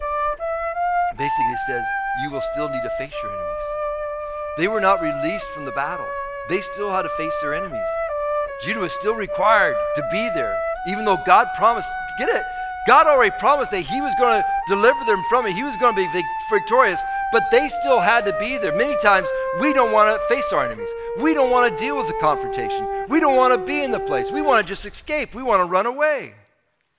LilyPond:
\new Staff \with { instrumentName = "flute" } { \time 4/4 \tempo 4 = 78 d''8 e''8 f''8 a''8 g''4 e''4 | d''2 e''4 cis''4~ | cis''4 d''4 e''8 d''8 cis''4 | d''4 e''4 fis''2~ |
fis''2 g''4 ais''4 | a''2 g''4 f''8 dis''8 | d''4 c''4 d''4 ais'4 | a'4 g'4 fis'4 g'4 | }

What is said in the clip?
Basically, it says, You will still need to face your enemies. They were not released from the battle, they still had to face their enemies. Judah was still required to be there, even though God promised, get it? God already promised that He was going to deliver them from it. He was going to be victorious, but they still had to be there. Many times we don't want to face our enemies. We don't want to deal with the confrontation. We don't want to be in the place. We want to just escape. We want to run away.